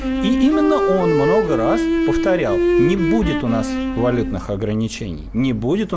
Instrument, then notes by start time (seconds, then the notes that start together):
viola
0.00 C4
0.51 G4
0.99 A4
1.47 E4
2.47 F4
2.97 E4
3.22 D4
3.44 C4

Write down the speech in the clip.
и именно он много раз повторял, не будет у нас валютных ограничений, не будет у